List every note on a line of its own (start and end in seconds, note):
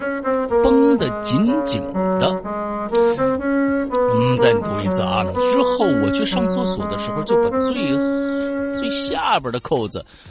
0.00 0.22 C#4
0.23 0.48 C4
0.49 0.97 A#3
0.97 1.45 G#3
1.45 1.93 C#3
1.93 2.41 F#3
2.43 2.90 G#3
2.90 3.14 A#3
3.17 3.38 C4
3.38 3.86 C#4
3.90 4.36 B3
4.36 4.59 A#3
4.59 4.83 G#3
4.83 5.32 F#3
5.33 5.78 B3
5.78 6.27 C#4
6.30 6.77 F#3
6.77 7.25 G#3
7.27 7.50 A#3
7.50 7.73 C4
7.73 9.18 C#4